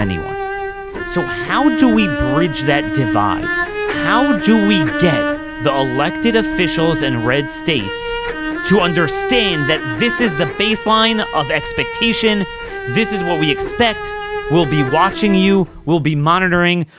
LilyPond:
\new Staff \with { instrumentName = "cello" } { \time 4/4 \tempo 4 = 123 g'2 f'4 dis'4 | d'4 dis'2 f'8 gis'8 | d'4 dis'4 d'4 dis'4~ | dis'1 |
ais'4 dis'8 f'8 g'4. f'8 | dis'8 f'8 g'8 gis'8 ais'2~ | ais'2 g'2 | gis'2 g'8 f'8 e'4 | }